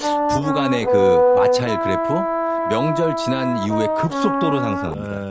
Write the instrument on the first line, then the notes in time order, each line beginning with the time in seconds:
trombone
0.00 D4
0.41 C#4
0.83 B3
1.64 E4
3.69 D#4
4.09 C#4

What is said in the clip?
부부 간의 그 마찰 그래프. 명절 지난 이후에 급속도로 상승합니다.